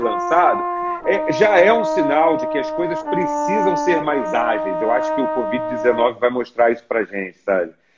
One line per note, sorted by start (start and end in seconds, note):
0.00 1.02 F4
1.02 3.04 D#4
3.04 4.06 D4
4.06 6.10 D#4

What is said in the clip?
lançado, é, já é um sinal de que as coisas precisam ser mais ágeis. Eu acho que o Covid-19 vai mostrar isso para a gente, sabe?